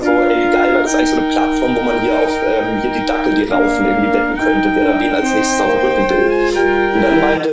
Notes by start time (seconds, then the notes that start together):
0.00 D4 F4 A#4 F5
0.85 D#4 G5
3.47 A#3 D4 F5
4.33 D#4 G5
4.79 D4
5.20 C4 C5
5.65 A#3
6.09 G#3 F4
6.29 G#5
6.52 G3 A#4 G5
6.92 E4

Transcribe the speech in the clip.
so, ey, wie geil war das eigentlich so eine Plattform, wo man hier auf ähm, hier die Dackel, die raufen, irgendwie wetten könnte, wer da wen als nächstes auf den Rücken dreht. Und dann meinte